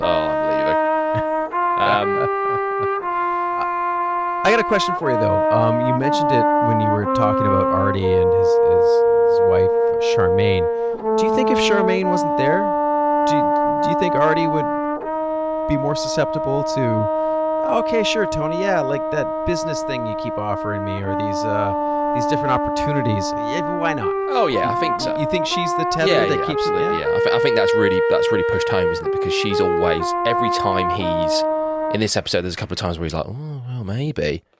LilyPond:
\new Staff \with { instrumentName = "trombone" } { \time 4/4 \tempo 4 = 60 dis'4. f'8 g'4 f'4~ | f'4 dis'4 d'4 c'4 | ais2. a4 | d'2. dis'4~ |
dis'1~ | dis'4 d'2. | g'8 f'8 dis'8 f'8 g'8 gis'8 ais'4~ | ais'4 g'8 gis'8 f'4 dis'4 | }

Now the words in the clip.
Oh, I'm leaving. Um, I got a question for you though. Um, you mentioned it when you were talking about Artie and his his his wife Charmaine. Do you think if Charmaine wasn't there, do do you think Artie would be more susceptible to? Okay, sure, Tony. Yeah, like that business thing you keep offering me, or these uh these different opportunities. Yeah, why not? oh yeah, I think so. You think she's the tether yeah, that yeah, keeps him- absolutely. Yeah, I, th- I think that's really that's really pushed home, isn't it? Because she's always every time he's in this episode. There's a couple of times where he's like, oh well, maybe,